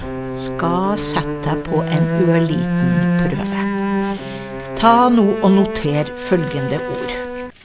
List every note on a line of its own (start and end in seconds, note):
0.01 0.82 C3
0.82 1.66 D3
1.66 2.48 E3
2.48 3.32 F3
3.33 4.17 G3
4.17 5.00 C3
5.00 5.83 A3
5.83 7.49 B3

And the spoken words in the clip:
skal sette deg på en ørliten prøve. Ta nå og noter følgende ord.